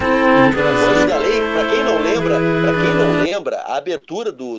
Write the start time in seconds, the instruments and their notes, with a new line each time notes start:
0.00 cello C4, clarinet E4, oboe A4
0.51 cello B3 D4, clarinet G#4, oboe B4
1.09 cello A3 E4, clarinet A4, oboe C5
2.15 cello E3, clarinet G#4, oboe B4
2.74 cello D4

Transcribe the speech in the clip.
E no Brasil. O Anjos da Lei, para quem não lembra, para quem não lembra, a abertura do,